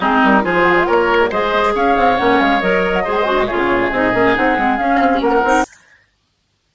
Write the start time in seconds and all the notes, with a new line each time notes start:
0.00 G#3 C4 D#4 G#4
0.23 G3 A#4
0.42 F3 F4 G#4 C5
0.86 A#3 A#4 C#5
1.29 G#3 G#4 C5 D#5
1.74 C#4 C#5 F5
1.97 C4
2.17 A#3 C#4 F#5
2.40 G#3 F5
2.61 F#3 A#4 D#5
3.04 G#3 G#4 C5
3.25 F#4
3.46 C#3 F4 G#4 C#5
3.91 C4 D#4 D#5
4.12 A#3 C#4
4.34 C4 D#4 F#5
4.56 G#3 C4
4.77 C#4 F5
4.99 C4
5.21 A#3 A#4 F#5
5.43 C4 D#4